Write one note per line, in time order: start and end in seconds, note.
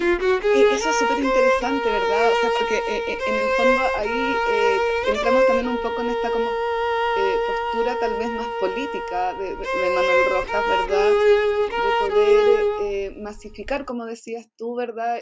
0.00 0.19 F4
0.20 0.40 F#4
0.42 0.80 G#4
0.80 1.20 A#4
1.22 1.61 C5
1.61 3.19 A#4
3.19 4.00 C5
4.03 5.04 A#4
5.04 5.14 C5
5.14 5.23 D5
5.23 5.62 C5
5.62 9.64 A#4
9.64 10.44 C5
10.47 10.88 A#4
10.88 11.69 G#4
11.70 12.09 A#4
12.09 12.89 G#4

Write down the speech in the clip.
E, eso es súper interesante, ¿verdad? O sea, porque eh, eh, en el fondo ahí eh, entramos también un poco en esta como postura tal vez más política de, Manuel Rojas, ¿verdad? De poder masificar, como decías tú, ¿verdad?